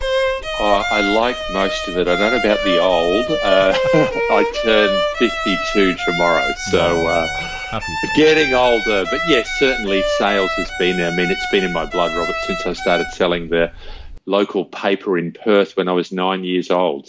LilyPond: \new Staff \with { instrumentName = "violin" } { \time 4/4 \tempo 4 = 146 c''4 dis''4 f''4 dis''4~ | dis''4 f''4 d''4 dis''4 | d''4 c''4 ais'4 d''4~ | d''8 e''2 f''4. |
fis''2. a''4 | g''4 fis''4 e''4 fis''4 | d''4 e''4 fis''2~ | fis''4 e''2 fis''4 | }